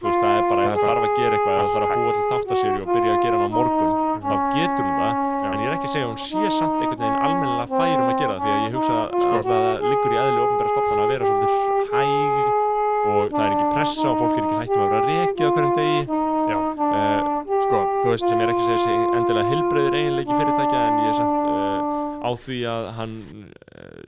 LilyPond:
\new Staff \with { instrumentName = "saxophone" } { \time 4/4 \tempo 4 = 86 f'4 gis'2~ gis'8 fis'8 | f'4 dis'4 cis'2~ | cis'4 dis'4 cis'4 c'4 | cis'8 dis'8 f'8 fis'8 gis'2 |
g'4 gis'2 d'4 | dis'4 g'4 f'4 dis'4 | d'4 g'4 f'2~ | f'4 d'2. | }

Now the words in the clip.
veist, það er bara það þarf að gera eitthvað eða þarf að búa til þáttasýri og byrja að gera hana á morgun mm -hmm. þá getur hún það. Já. en ég er ekki að segja að hún sé samt einhvern veginn almennilega færum að gera það því að ég hugsa sko. að það liggur í eðli ofnbæra stopnana að vera svolítið hæg og það er ekki pressa og fólk er ekki hægt um Sko, þú veist sem ég er ekki að segja endilega heilbreyðir eiginleiki fyrirtækja en ég er sendt uh, á því að hann uh,